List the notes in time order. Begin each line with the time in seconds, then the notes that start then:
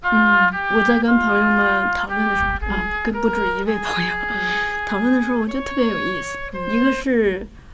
0.02 F4
0.51 G4
1.06 F4
2.08 G4
2.60 G#4
3.13 A#4
3.66 G#4
5.47 C#5
6.53 C5